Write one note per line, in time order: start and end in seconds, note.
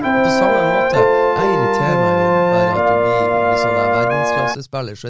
0.00 0.46 C4
0.00 0.91 E4
0.00 1.37 C5
0.00 0.93 G5
0.46 0.92 A#3
0.91 1.38 A3
0.91 4.55 F4
0.91 2.75 A5
1.37 1.83 G3
1.37 1.83 A#4
1.83 2.74 F3
1.83 2.72 C5
2.72 4.55 A#3
2.72 4.54 D5
2.72 4.09 F5
4.09 4.55 G#5